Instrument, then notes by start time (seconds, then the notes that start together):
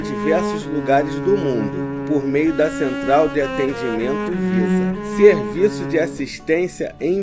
cello
0.00 G#3
0.61 C#3
2.45 C#4
3.40 C4
3.69 A#3
4.01 G#3
4.32 F#3
4.94 G#3
5.55 C#3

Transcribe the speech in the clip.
diversos lugares do mundo por meio da Central de Atendimento Visa. Serviço de assistência em